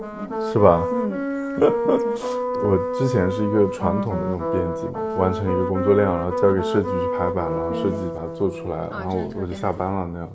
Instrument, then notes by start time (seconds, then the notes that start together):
bassoon
0.00 G#3
0.29 A3
0.55 B3
1.08 C#4
1.65 A#3
2.19 B3
3.79 G3
4.09 F#3
4.37 E3
4.92 A3
5.44 B3
5.73 C4
6.28 B3
6.56 A3
6.82 B3
7.35 E3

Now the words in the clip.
嗯，是吧？嗯。我之前是一个传统的那种编辑嘛，完成一个工作量，然后交给设计去排版，然后设计把它做出来，然后我就下班了那样。